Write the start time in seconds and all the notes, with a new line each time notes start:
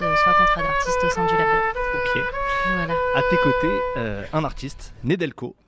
0.00 D5
0.57 C#5
0.85 B4
1.15 A4
1.74 B4
2.32 C#5
2.88 B4